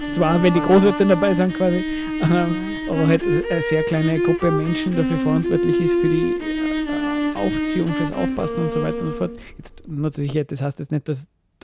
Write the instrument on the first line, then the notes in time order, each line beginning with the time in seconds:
viola
0.00 D4
1.48 D#4
2.92 C#4
3.21 F4
3.43 A#4
3.95 D#4
4.14 F4
4.39 G4
4.66 D#4
4.92 C4
5.42 F4
6.40 D#4
6.85 D4
7.36 D#4
7.88 D4
8.12 C4
8.39 A#3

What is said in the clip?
zwar, wenn die Großeltern oft. dabei sind quasi, ähm, Mhm. aber halt eine sehr kleine Gruppe Menschen dafür verantwortlich ist für die äh, Aufziehung, fürs Aufpassen und so weiter und so fort. Jetzt zur Sicherheit, das heißt jetzt nicht, dass,